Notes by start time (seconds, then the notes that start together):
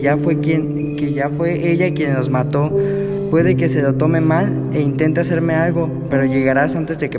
0.00 D3
2.69 G3
3.38 C3
6.09 C4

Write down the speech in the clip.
ya fue quien, que ya fue ella quien nos mató. Puede que se lo tome mal e intente hacerme algo, pero llegarás antes de que